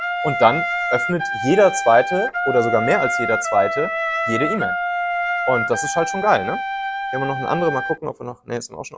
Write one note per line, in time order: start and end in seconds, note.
0.00 1.13 F5
1.18 2.31 G5
2.33 3.44 F5
3.44 4.57 E5
4.58 5.72 F5
5.72 7.98 G5